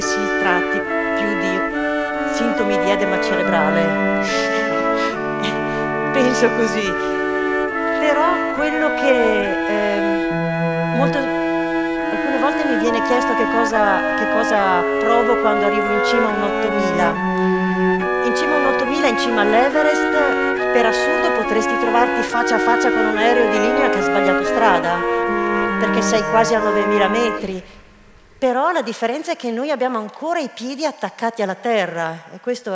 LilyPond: <<
  \new Staff \with { instrumentName = "trumpet" } { \time 4/4 \tempo 4 = 70 d''4 e''4 fis''2 | e''2 d''2~ | d''4 e''4 fis''4 gis''4~ | gis''2. a''4 |
gis''4 e''4 f''4 fis''4 | a''4 gis''2 fis''4 | gis''2 fis''4 gis''8 fis''8 | f''8 dis''8 cis''2 c''4 | }
  \new Staff \with { instrumentName = "trumpet" } { \time 4/4 a'2. b'4~ | b'4 a'8 e'8 fis'2 | a'2 b'2~ | b'2. cis''4 |
dis''4 cis''2.~ | cis''4 d''4 cis''8 b'8 ais'4 | dis''4 cis''8 b'8 ais'4 gis'4~ | gis'4 ais'2 gis'4 | }
  \new Staff \with { instrumentName = "horn" } { \time 4/4 fis'4 e'4 d'2~ | d'4 cis'4 a2 | fis'4 e'4 dis'4 e'4~ | e'1 |
dis'4 gis'2 cis'4 | fis'2 f'4 fis'4~ | fis'4 f'4 fis'4 dis'4 | cis'8 dis'8 f'4 dis'2 | }
  \new Staff \with { instrumentName = "cello" } { \time 4/4 d'4 cis'4 d'8 cis'8 b8 a8 | g4 a4 d2 | d'4 cis'4 b4 e'4 | e4 e'4 dis'4 cis'4 |
c'4 cis'4. b8 a8 gis8 | fis4 b4 cis'4 dis'8 cis'8 | b4 cis'4 dis'4 c'4 | cis'8 c'8 ais8 gis8 g8 dis8 gis4 | }
>>